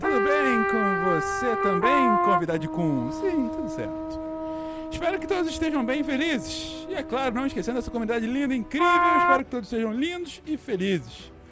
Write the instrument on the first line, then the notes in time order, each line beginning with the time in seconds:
trombone
0.03 G4
1.82 F4
2.42 D#4
8.78 F4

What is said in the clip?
Tudo bem com você também, convidado Kun? Sim, tudo certo. Espero que todos estejam bem e felizes. E é claro, não esquecendo essa comunidade linda e incrível. Espero que todos sejam lindos e felizes.